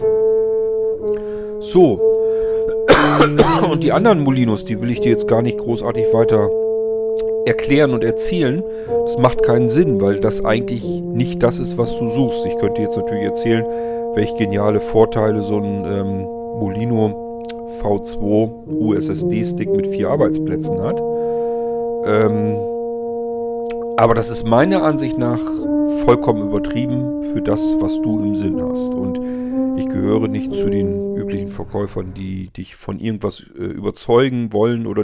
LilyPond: \new Staff \with { instrumentName = "tuba" } { \time 4/4 \tempo 4 = 61 a4 gis4 a4 d8 e8 | fis4 gis4 a2~ | a4 ais8 a8 g4 f4 | ais1~ |
ais2. dis8 f8 | g8 dis8 ais2.~ | ais4 dis'4 d'2 | dis'4 b4 c'4 g4 | }